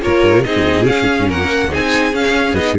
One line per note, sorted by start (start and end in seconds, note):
0.00 0.44 A#3
0.00 0.42 F4
0.00 0.45 A#4
0.00 0.43 C#5
0.43 0.84 C4
0.43 0.85 D#4
0.43 1.27 G#4
0.43 0.85 D#5
0.84 1.26 C#4
0.84 1.70 C#4
0.84 1.29 F5
1.27 1.71 A#3
1.27 1.70 A#4
1.27 1.73 F#5
1.70 2.13 C4
1.70 2.12 D#4
1.70 2.76 G#4
1.70 2.14 G#5
2.12 2.54 C#4
2.12 2.53 C#4
2.12 2.55 F5
2.53 2.74 B3
2.53 2.76 D#4
2.53 2.76 D#5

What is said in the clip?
та поетів, вишиті ілюстрації, та ще